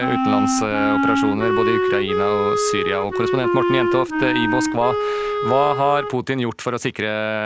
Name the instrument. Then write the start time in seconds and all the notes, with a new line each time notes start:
clarinet
0.00 C4
0.70 C#4
1.36 F#4
2.05 G#4
3.08 F#4
3.40 F4
4.07 D#4
4.78 G#4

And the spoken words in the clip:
utenlandsoperasjoner både i Ukraina og Syria. Og korrespondent Morten Jentoft i Moskva, hva har Putin gjort for å sikre